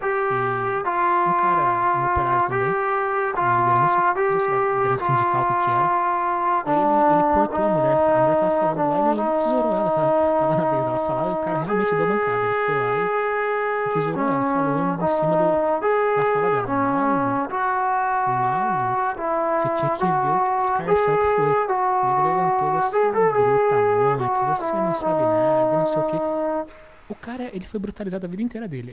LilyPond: \new Staff \with { instrumentName = "trombone" } { \time 4/4 \tempo 4 = 72 g'4 f'2 g'4 | f'4 g'4 f'2 | d'4 dis'4. d'8 dis'4~ | dis'2 gis'2~ |
gis'4 cis'4 dis'4 gis'4 | cis'4 fis'2 e'4 | fis'4 gis'4 fis'4. gis'16 a'16 | gis'4 fis'8 e'8 dis'2 | }